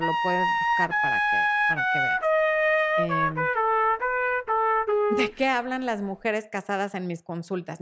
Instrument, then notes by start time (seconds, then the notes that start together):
trumpet
0.00 A#5
0.89 G#5
1.76 F#5
2.21 D#5
3.08 C#5
3.36 B4
3.55 A4
4.00 B4
4.47 A4
4.87 G#4